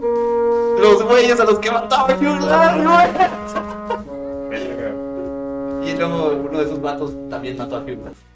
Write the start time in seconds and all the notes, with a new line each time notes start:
0.00 A#3
1.01 G#3
2.05 F#3
3.06 G#3
4.04 C#3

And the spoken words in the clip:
los güeyes a los que mataba Hugh güey. Y luego uno de esos vatos también mató a Hugh